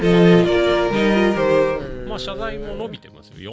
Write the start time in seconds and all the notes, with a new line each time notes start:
0.00 F3 F4 A4 D#5
0.44 A#3 A#4 D5
0.89 G3 D#4 D#5
1.14 F4
1.34 D#3 G4 C5